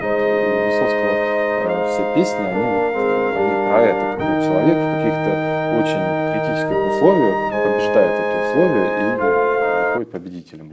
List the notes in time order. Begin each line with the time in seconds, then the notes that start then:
0.00 G#3 D#4 C5 D#5
1.68 F5
2.52 A#3 D4 A#4
2.92 G#3 C4
3.33 G3 D4
4.18 D#3 D#4 G5
6.69 G3 A#5
7.51 G#3 C5 G#5
9.17 A3 F4 F5
9.60 D#4